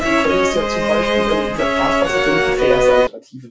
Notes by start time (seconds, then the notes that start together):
0.00 C#4 E4 C#5 E5
0.26 F#4 D#5
0.52 G#3 G#4 C5
1.57 C#4 C#5 E5
2.04 A#3 F#4 F#5
2.57 B3 B4 D#5